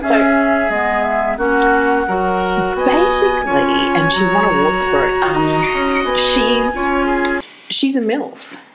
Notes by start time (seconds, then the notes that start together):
0.00 C#4 G#4 E5
0.69 G#3 B3 D#5
1.02 E5
1.37 A#3 C#4 F#4 F#5
2.07 F#3 F#4 A#4
2.74 B3 D#5 G#5
3.43 C#4 F4 C#5
4.11 F#3 F#4 A#5
4.85 F#4
5.20 F4
5.33 D#4 D#5
5.73 C#4
6.03 B3 G#5
6.73 C#4 F4 C#5
7.06 G#4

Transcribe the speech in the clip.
So basically, and she's won awards for it. Um, she's she's a milf.